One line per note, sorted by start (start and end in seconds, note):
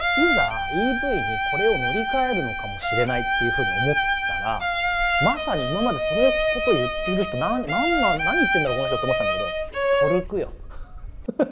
0.00 0.50 F5
0.50 2.80 G5
2.82 3.07 F5
3.07 4.60 G5
4.60 5.35 F5
5.35 7.66 D#5
7.68 8.18 F5
8.18 8.66 G5
8.66 9.68 D#5
9.73 10.25 C#5